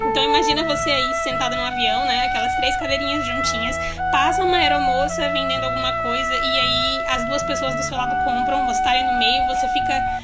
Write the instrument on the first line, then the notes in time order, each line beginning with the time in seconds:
flute
0.00 A4
0.55 E5
1.69 F#5
2.80 E5
3.96 F#5
5.08 E5
7.93 F#5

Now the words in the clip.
Então imagina você aí sentada no avião, né? Aquelas três cadeirinhas juntinhas, passa uma aeromoça vendendo alguma coisa e aí as duas pessoas do seu lado compram, você tá ali no meio, você fica